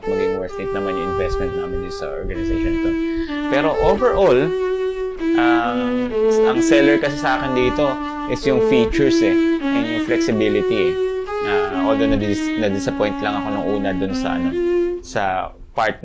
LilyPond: \new Staff \with { instrumentName = "viola" } { \time 4/4 \tempo 4 = 128 a'4 g'2.~ | g'4 e'2 d'4 | a'8 g'8 fis'2 e'4 | b4 a4 e'4 d'4~ |
d'2 a4 e'4~ | e'8 cis'8 dis'8 e'8 fis'2 | gis'4 cis'4 dis'4 cis'4~ | cis'2 c'4 f'4 | }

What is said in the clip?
at maging worth it naman yung investment namin dito sa organization ito. Pero overall, ang ang seller kasi sa akin dito is yung features eh and yung flexibility eh. Uh, although na disappoint lang ako nung una dun sa ano sa part